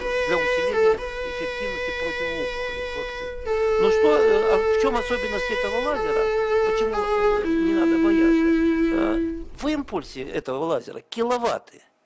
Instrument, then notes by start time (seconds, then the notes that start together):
viola
0.00 B4
0.72 A4
0.97 B4
3.45 A4
4.95 B4
5.94 A4
6.93 G#4
7.44 E4